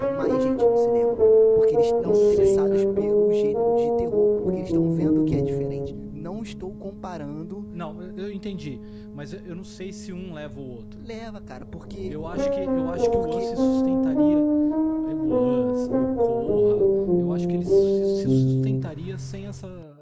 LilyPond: \new Staff \with { instrumentName = "tuba" } { \time 4/4 \tempo 4 = 102 cis'8 c'8 ais4 a4 ais8 gis8 | g4 gis4 ais4 gis8 fis8 | e8 dis8 cis4 gis2~ | gis1~ |
gis1~ | gis4 cis'8 c'8 ais4 c'4 | d'4 dis'4 b4 c'8 ais8 | gis8 g8 f4 g4 c4 | }